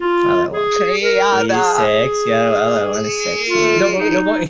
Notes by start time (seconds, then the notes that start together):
0.00 F4
0.50 G#4
1.01 A#4
1.50 G#4
3.47 F4
3.95 D#4